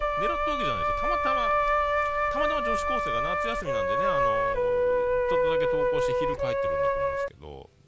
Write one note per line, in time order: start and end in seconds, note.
0.00 3.63 D5
3.64 4.54 C#5
4.54 6.36 B4
6.37 7.28 C#5